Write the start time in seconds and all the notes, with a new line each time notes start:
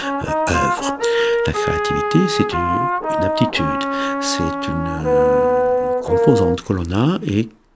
0.00 C#4
0.26 D#4
0.52 F4
0.79 C#4
0.99 A#4
1.53 G#4
2.51 F4
3.02 D#4
3.55 C#4
5.02 B3
6.07 A#3